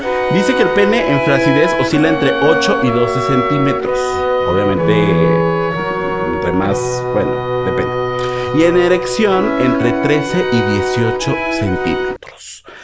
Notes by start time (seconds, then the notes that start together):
0.00 D#4 F#4 B4 F#5
0.95 E4 G#5
1.90 A#3 C#4 C#5 F#5
2.86 F#4 E5
3.83 B3 B4 D#5
4.77 E3 G#4 C#5
5.73 F#3 F#4 A#4
6.66 B2 B4 D#5
9.30 C#4 E4 E5
9.78 F#5
10.27 D#4 F#4
11.19 E4 G#5
11.65 D#4 F#4 F#5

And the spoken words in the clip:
Dice que el pene en flacidez oscila entre 8 y 12 centímetros. Obviamente, entre más, bueno, depende. Y en erección, entre 13 y 18 centímetros.